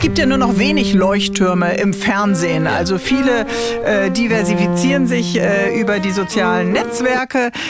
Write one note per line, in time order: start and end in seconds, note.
0.00 2.23 G3
2.23 3.04 C4
3.07 3.45 C#4
3.45 3.86 A#3
3.87 4.28 C4
4.28 5.51 F3
5.51 5.91 A#3
5.93 6.32 D#4
6.32 6.73 A3
6.76 7.17 A#3